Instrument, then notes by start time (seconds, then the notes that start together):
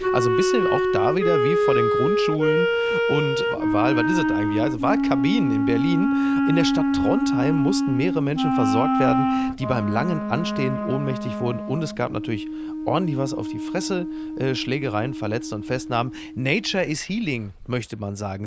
clarinet
0.00 F#4
1.17 G#4
2.38 A#4
3.56 D#4
4.76 C#4
8.33 C4
9.58 G#3
11.96 D#4